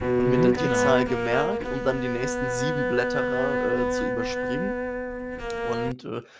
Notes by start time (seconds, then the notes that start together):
0.00 B2
0.56 B3
1.07 A#3
1.63 B3
5.39 A#3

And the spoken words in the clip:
Und mir Mhm, dann die genau. Zahl gemerkt, um dann die nächsten sieben Blätterer äh, zu überspringen. Und äh,